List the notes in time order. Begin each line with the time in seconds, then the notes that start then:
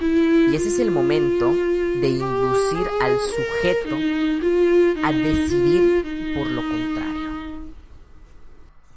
0.00 E4
0.57 F4
2.19 G4
2.74 G#4
3.31 A#4
3.85 D#4
4.41 F4
4.95 D#4
5.49 F4
6.03 D#4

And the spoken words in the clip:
Y ese es el momento de inducir al sujeto a decidir por lo contrario.